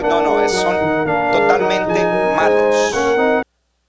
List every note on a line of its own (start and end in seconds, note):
0.00 0.26 A#3
0.00 0.53 D4
0.00 1.85 A#4
0.00 1.06 F#5
0.26 0.50 G#3
0.50 0.76 F#3
0.50 1.06 D#4
0.81 1.04 D#3
1.04 1.30 A#3
1.04 1.58 D4
1.04 1.59 F5
1.31 1.58 G#3
1.58 1.84 F#3
1.58 2.91 D#4
1.58 1.86 F#5
1.85 2.12 F3
1.85 2.11 G#4
1.85 2.92 G#5
2.11 2.38 F#3
2.11 2.37 A#4
2.37 2.91 G#3
2.37 2.90 C5
2.92 3.16 A#3
2.92 3.17 C#4
2.92 3.43 A#4
2.92 3.43 F#5
3.16 3.42 C4
3.16 3.43 D#4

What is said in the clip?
No, no, es, son totalmente malos.